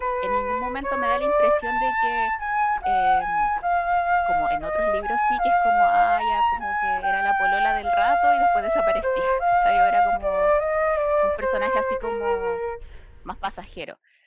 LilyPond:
\new Staff \with { instrumentName = "flute" } { \time 4/4 \tempo 4 = 150 b'2 cis''4 d''4 | a''2 gis''4 fis''4 | gis''4 f''2~ f''8 dis''8~ | dis''8 gis''4 f''2 ais''8~ |
ais''8 gis''4 g''2 f''8~ | f''4. e''4 c''4 f''8~ | f''4. d''4 dis''4 d''8~ | d''8 c''4. ais'2 | }